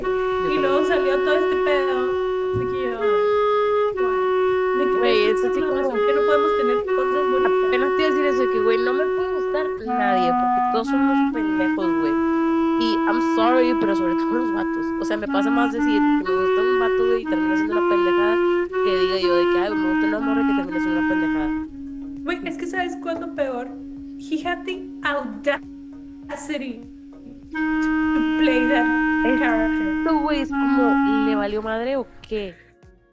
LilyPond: \new Staff \with { instrumentName = "clarinet" } { \time 4/4 \tempo 4 = 61 fis'2. gis'4 | fis'2 gis'4 fis'4~ | fis'2 b4 cis'8 dis'8 | e'2.~ e'8 cis'8 |
d'8 fis'4 dis'8 f'4 fis'8 f'8 | dis'8 cis'8 dis'4 cis'2~ | cis'1 | dis'2. cis'4 | }